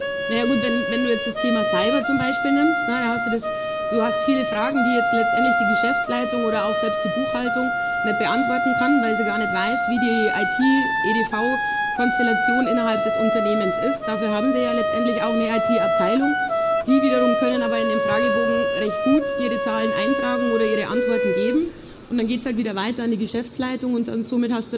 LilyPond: \new Staff \with { instrumentName = "clarinet" } { \time 4/4 \tempo 4 = 89 cis''2 dis''4 f''4~ | f''4 dis''2 f''4~ | f''4 dis''2 f''4~ | f''2~ f''8. fis''4 a''16~ |
a''8. gis''4 fis''4 e''4~ e''16~ | e''8. dis''2~ dis''16 e''4 | fis''8 e''8 dis''4 cis''2 | dis''8 cis''2~ cis''8 b'4 | }